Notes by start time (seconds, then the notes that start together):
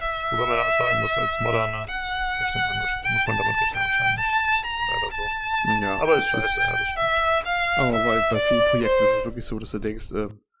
0.00 E5
1.87 F#5
3.03 G5
3.26 A5
3.74 G5
4.17 A5
4.63 A#5
5.10 A5
6.04 G5
6.96 E5
7.45 F5
7.93 E5
8.34 D5
8.82 C5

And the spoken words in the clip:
Wobei man auch sagen muss, als Moderne rechnet man muss man damit rechnen wahrscheinlich. Das ist ja leider so. Ja, Aber ist scheiße, ist, ja, das stimmt. Aber bei, bei vielen Projekten ist es wirklich so, dass du denkst, äh,